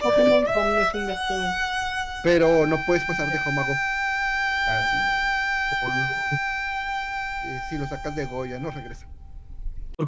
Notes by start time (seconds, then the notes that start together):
0.00 D5
0.46 E5
0.93 F#5
2.41 G5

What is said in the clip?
Pokémon, home no es un gasto. Pero no puedes pasar de Home a Go. Ah, sí. olor. eh, si lo sacas de Go ya no regresa. ¿Por